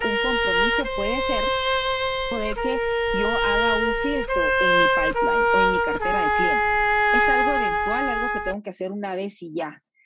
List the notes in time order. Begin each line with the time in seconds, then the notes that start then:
0.00 A#4
0.84 C5
2.56 A#4
4.27 C5
5.14 A#4
6.00 G#4